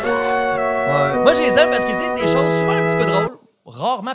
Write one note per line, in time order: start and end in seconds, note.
0.00 1.11 A#3
0.00 2.19 F#4
0.00 1.09 C#5
0.00 0.57 F#5
0.57 1.11 E5
1.11 2.20 B3
1.11 3.27 B4
1.11 2.17 D#5
2.17 3.27 E3
2.17 3.27 G#4
2.17 3.27 E5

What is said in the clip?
Moi, je les aime parce qu'ils disent des choses souvent un petit peu drôles, rarement